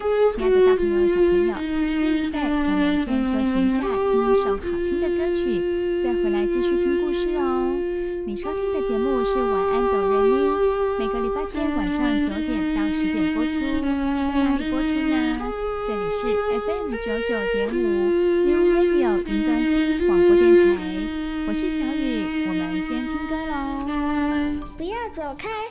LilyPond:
\new Staff \with { instrumentName = "viola" } { \time 4/4 \tempo 4 = 78 gis'8 fis'8 f'4 dis'4 d'4 | c'4 g'4 f'2~ | f'2. g'4~ | g'2. d'4 |
dis'2 cis'4 dis'4 | gis'2 ais'4 f'4~ | f'4 dis'4 f'4 dis'4~ | dis'2. d'4 | }